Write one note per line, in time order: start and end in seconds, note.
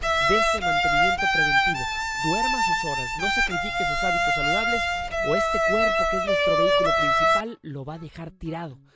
0.02 0.60 E5
0.60 1.17 F5
1.17 1.74 G5
1.74 3.19 A5
3.19 3.48 G5
3.50 5.10 F5
5.11 6.27 E5
6.27 6.85 D5
6.85 7.41 E5